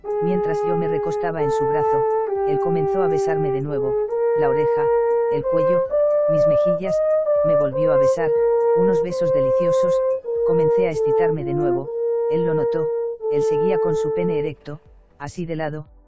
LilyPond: \new Staff \with { instrumentName = "horn" } { \time 4/4 \tempo 4 = 132 gis'2. a'4~ | a'4 g'2. | gis'4 ais'2. | c''4 d''2 dis''4 |
d''4 c''4 ais'2 | c''2~ c''8 ais'4. | a'4 f'4 ais'2~ | ais'4 a'2. | }